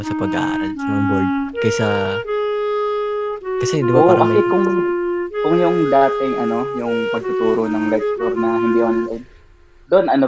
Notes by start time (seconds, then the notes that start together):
0.00 D#4
0.74 C#4
1.53 A#4
2.24 G#4
3.41 F#4
3.78 F4
5.30 G#4
6.83 A#4
7.20 F#4
7.59 D#4
7.97 G#4
8.17 F#4
8.34 F4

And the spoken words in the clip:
sa pag-aaral ng board kaysa kasi di ba Oo, parang kasi may kung kung yung dating ano, yung pagtuturo ng lecture na hindi online, doon ano